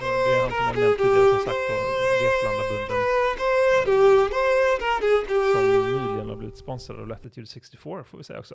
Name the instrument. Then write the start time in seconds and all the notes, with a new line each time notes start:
violin
0.00 C5
0.49 A#4
0.74 G#4
0.98 G4
1.47 C5
2.88 B4
3.38 C5
3.85 G4
4.31 C5
4.79 A#4
5.01 G#4
5.28 G4